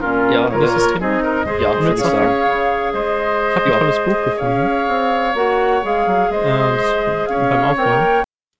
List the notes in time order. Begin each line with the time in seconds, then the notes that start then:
0.00 A#2 C#4 F4 A#4
0.49 A#3 F4 A#4 C#5
0.99 C4 D#4 G#4 D#5
1.22 A#4
1.45 G#3 G#4 C5
1.97 C#4 C#5 F5
2.46 C#3
2.93 G#3 C5 D#5
4.36 C#4 C#5 F5
4.87 C4
5.34 A#3 F#4 F#5
5.82 G#3 G#4 F5
6.06 F#3
6.29 G#3 C5 D#5
7.26 C#4 C#5 F5
7.76 C4 A#4 G5
7.87 A#3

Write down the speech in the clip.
Ja, Nächstes äh, Thema. ja, würde ich sagen. Fakt. Ich habe ein Ja. tolles Buch gefunden. Äh, das, beim Aufräumen.